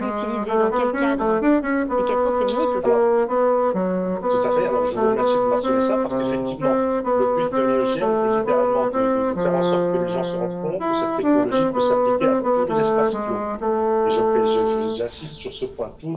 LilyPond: \new Staff \with { instrumentName = "bassoon" } { \time 4/4 \tempo 4 = 128 gis4 a8 b8 cis'8 a8 d'8 cis'8 | b2 ais4 b4 | fis4 b4. a8 b4 | c'4 c4 c'4 b4 |
c'4 a4 b4 c'4 | f2. e'4 | d'8 c'8 b4 c'8 b8 a4 | gis4 a2. | }